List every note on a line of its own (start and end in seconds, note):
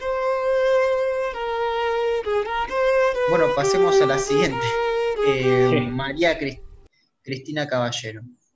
0.00 1.33 C5
1.33 2.24 A#4
2.24 2.45 G#4
2.45 2.68 A#4
2.69 3.14 C5
3.14 3.59 B4
3.61 4.26 G4
4.26 4.49 G#4
4.51 5.16 A#4
5.16 5.38 G#4
5.42 5.87 G4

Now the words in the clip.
Bueno, pasemos a la siguiente. Eh, María Cristina Caballero.